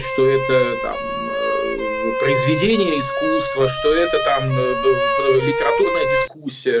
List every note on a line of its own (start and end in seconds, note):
0.00 0.90 C5
0.92 1.77 C#5
1.77 2.67 C5
2.72 3.60 C#5
3.60 4.49 D#5
4.49 5.38 C#5
5.38 5.82 A#4
5.82 6.26 C5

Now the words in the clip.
что это там, э, произведение искусства, что это там э, литературная дискуссия,